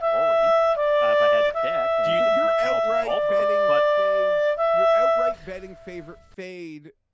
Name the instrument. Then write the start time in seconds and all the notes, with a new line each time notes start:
clarinet
0.00 E5
0.76 D5
1.53 E5
3.07 D5
4.57 E5